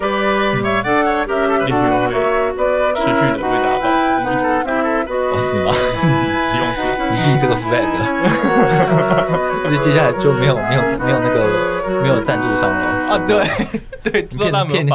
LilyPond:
<<
  \new Staff \with { instrumentName = "flute" } { \time 4/4 \tempo 4 = 142 d''4. e''8 fis''4 e''4 | fis''4 e''4 d''4 e''4 | fis''4 g''4 fis''4 e''4 | dis''2 gis''2 |
fis''2 gis''2 | fis''4 e''4 dis''8 cis''4.~ | cis''4 e''4 dis''4 cis''4~ | cis''4 b'2. | }
  \new Staff \with { instrumentName = "oboe" } { \time 4/4 b'4. cis''8 d''8 cis''8 ais'8 a'16 b'16 | a'8 b'8 cis''4 b'4 ais'4 | b'2~ b'8 a'8 g'8 a'8 | b'1~ |
b'2. cis''4~ | cis''4 ais'4 b'2 | ais'4 gis'4 fis'8 b'4. | ais'4 fis'2. | }
  \new Staff \with { instrumentName = "clarinet" } { \time 4/4 g'2 a'4 g'4 | fis'2. e'4 | fis'4 e'4 dis'4 e'4 | fis'2 e'2 |
fis'8 e'8 fis'8 dis'8 e'2 | fis'2. gis'4 | fis'4 b8 cis'8 dis'4 gis'4 | fis'8 e'8 dis'2. | }
  \new Staff \with { instrumentName = "bassoon" } { \time 4/4 g2 d'4 cis'4 | d'4 ais4 b4 cis'4 | dis'4 e'4 b4 c'4 | b2 e4 e'4 |
dis'8 cis'8 dis'8 b8 e'8 dis'8 cis'8 b8 | ais4 fis4 b4 e4 | fis4 gis8 ais8 b4 f4 | fis4 b,2. | }
>>